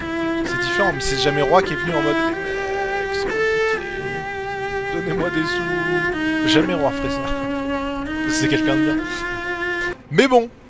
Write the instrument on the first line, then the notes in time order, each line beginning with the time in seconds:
cello
0.00 E4
0.47 F4
0.92 G4
1.65 F4
1.89 E4
2.32 G4
3.29 A4
3.77 G4
5.21 F4
6.12 D#4
6.65 C#4
8.06 D#4
8.98 F4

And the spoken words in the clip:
c'est différent, mais c'est jamais Roi qui est venu en mode, les mecs, c'est compliqué, donnez-moi des sous. Jamais Roi ferait ça. c'est quelqu'un de bien. Mais bon,